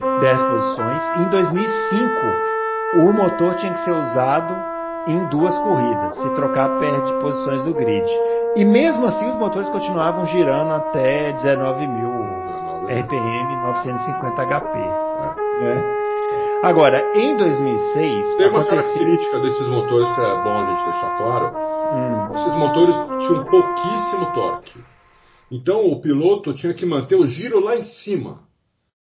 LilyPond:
\new Staff \with { instrumentName = "trombone" } { \time 4/4 \tempo 4 = 78 c'4 e'4 a'2 | e'2. d'4 | c'2 ais4. dis'8~ | dis'8 d'8 dis'2 fis'4~ |
fis'4 f'4 fis'8 f'8 dis'4 | gis'1~ | gis'2 f'2 | dis'4 d'4 c'8 f'4. | }